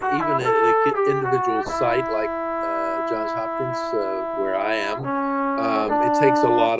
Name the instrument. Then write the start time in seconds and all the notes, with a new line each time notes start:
trombone
0.01 F#4
0.20 E4
0.44 A4
0.95 G4
1.25 F#4
1.69 E4
5.03 C#4
5.88 D4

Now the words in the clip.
even at an individual site like uh, Johns Hopkins, where I am, um, it takes a lot